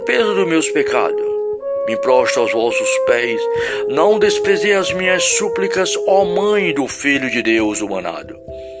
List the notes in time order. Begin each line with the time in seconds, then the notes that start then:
0.00 A#4
0.55 G#4
1.59 C#5
2.66 C5
3.18 A#4
3.67 G#4
4.75 C#5
5.03 C5
5.30 A#4
5.80 G#4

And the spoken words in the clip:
peso dos meus pecados. Me prostro aos vossos pés, não desprezei as minhas súplicas, ó Mãe do Filho de Deus humanado.